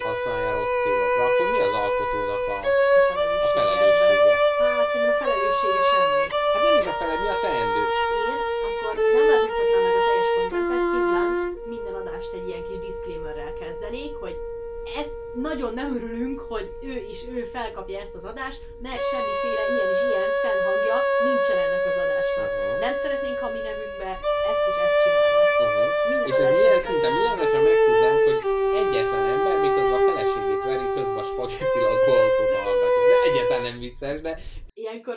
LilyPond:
\new Staff \with { instrumentName = "violin" } { \time 4/4 \tempo 4 = 57 b'2~ b'8 cis''8 d''4~ | d''4 cis''4 d''8 ais'4.~ | ais'8 a'8 ais'4 f'4 ais'4~ | ais'1~ |
ais'2 cis''2~ | cis''2. d''4~ | d''4 c''8 ais'8 a'4 g'4~ | g'2 c''4 b'4 | }